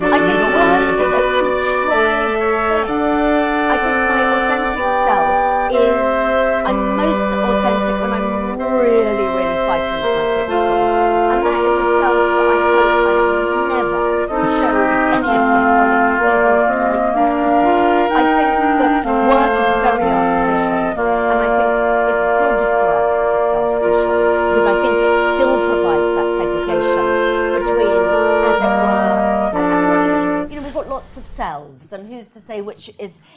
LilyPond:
<<
  \new Staff \with { instrumentName = "flute" } { \time 4/4 \tempo 4 = 63 d''2 e''4 fis''4~ | fis''4 g''4 e''4 d''4~ | d''4 e''2 f''4 | d''2. dis''4 |
f''4 d''8 dis''8 f''4 g''4 | f''4. dis''8 d''2~ | d''1 | c''4 d''4 dis''4 d''4 | }
  \new Staff \with { instrumentName = "oboe" } { \time 4/4 a'4 b'8 d''4 cis''8 d''4~ | d''2 c''4 b'4~ | b'4 c''2. | ais'2. a'8 g'8 |
f'2 ais'2 | c''4 a'4 f'2~ | f'4 ais'2. | c''4 ais'2 a'4 | }
  \new Staff \with { instrumentName = "clarinet" } { \time 4/4 fis'2 a'2~ | a'4 g'2.~ | g'2. f'4~ | f'2. dis'4 |
c'4 ais4. f'8 dis'8 d'8 | c'8 ais8 c'4 ais2~ | ais4 f'2.~ | f'2 ais4 d'4 | }
  \new Staff \with { instrumentName = "bassoon" } { \time 4/4 d'8 cis'8 b4 a4 d'4 | c'4 b4 c'4 g4~ | g4 c'4. ais8 a4 | ais2. c'4 |
a4 ais8 c'8 d'4 dis'4 | a4 f4 ais2~ | ais1 | a4 ais8 a8 g4 f4 | }
>>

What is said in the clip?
What, I think not work is a contrived thing. I think my authentic self is, I'm most authentic when I'm really, really fighting with my kids, probably. And that is a self that I hope I have never showed any of my colleagues, even slightly. I think that work is very artificial, and I think it's good for us that it's artificial because I think it still provides that segregation between, as it were, and, and, I'm not even sure, you know, we've got lots of selves, and who's to say which is,